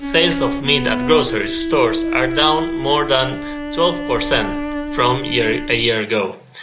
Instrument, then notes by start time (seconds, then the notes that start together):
viola
0.00 C#4
0.63 B3
1.28 E4
3.20 D4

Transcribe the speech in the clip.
sales of meat at grocery stores are down more than 12% from year, a year ago.